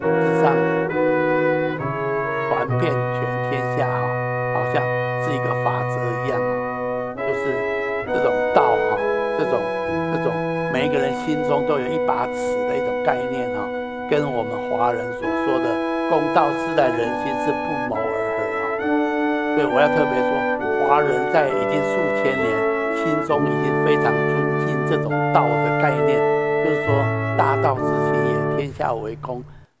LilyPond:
<<
  \new Staff \with { instrumentName = "trumpet" } { \time 4/4 \tempo 4 = 67 fis'4 b'4 cis''4 dis''4~ | dis''1 | e''4 fis''4 gis''2 | fis''1~ |
fis''4 gis''2. | e''4 fis''4 g''4 fis''4 | e''2 d''2 | f''4 e''2 d''4 | }
  \new Staff \with { instrumentName = "horn" } { \time 4/4 cis'4 fis'4 gis'8 ais'8 b'4~ | b'1 | gis'4 b'2.~ | b'1~ |
b'1 | a'2 b'4 fis'4 | b'4 a'8 e'8 fis'2 | a'2~ a'8 g'8 fis'4 | }
  \new Staff \with { instrumentName = "trombone" } { \time 4/4 ais4 b4 e'4 fis'4~ | fis'1 | e'4 dis'4 e'2 | dis'1~ |
dis'4 e'2 d'4 | e'4 d'2.~ | d'4 cis'4 a2 | d'2 cis'4 a4 | }
  \new Staff \with { instrumentName = "tuba" } { \time 4/4 e4 dis4 cis4 b,4~ | b,2. b4 | cis'4 b8 a8 gis8 fis8 e4 | b1~ |
b4 e'2 b4 | cis'4 d'4 b4 a4 | g4 a4 d2~ | d4 a4 a,4 d4 | }
>>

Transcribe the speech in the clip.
至上，传遍全天下哈，好像是一个法则一样哈，就是这种道哈，这种这种每一个人心中都有一把尺的一种概念哈。跟我们华人所说的“公道自在人心”是不谋而合哈，所以我要特别说，华人在已经数千年，心中已经非常尊敬这种道的概念，就是说大道之行也，天下为公，